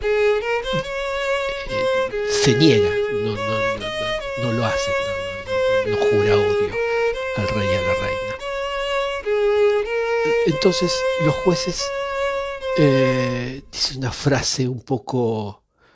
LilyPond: \new Staff \with { instrumentName = "violin" } { \time 4/4 \tempo 4 = 143 gis'4 ais'8 c''8 cis''2 | c''4 gis'2. | cis''4 dis''4 cis''2~ | cis''4 c''4 gis'2 |
ais'4 c''2. | cis''2 gis'4. ais'8~ | ais'4 c''2. | cis''2 c''2 | }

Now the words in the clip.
eh, se niega, no, no, no, no lo hace, no, jura odio al rey y a la reina. Entonces los jueces eh, dicen una frase un poco